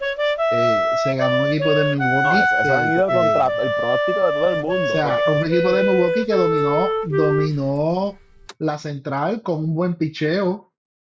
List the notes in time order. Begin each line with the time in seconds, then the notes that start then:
0.00 C#5
0.17 D5
0.37 E5
1.17 D5
1.58 C#5
1.98 F#5
3.06 E5
3.45 D5
4.67 C#5
5.07 D5
5.49 B4
6.28 A4
7.09 G4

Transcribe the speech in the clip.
eh, se ganó un equipo de Milwaukee. No, eso, han ido contra el pronóstico de todo el mundo. O sea, un equipo de Milwaukee que dominó, dominó la central con un buen picheo,